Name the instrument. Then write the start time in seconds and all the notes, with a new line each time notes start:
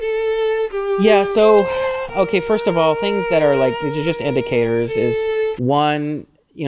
violin
0.00 A4
0.70 G4
1.39 C5
2.08 A#4
4.86 A4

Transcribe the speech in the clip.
Yeah, so, okay, first of all, things that are like, these are just indicators is one, you